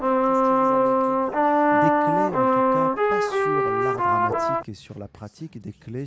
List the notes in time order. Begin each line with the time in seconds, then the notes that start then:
0.00 C4
1.33 D4
2.33 C4
2.96 G#4
3.31 G4
3.97 F4
4.32 E4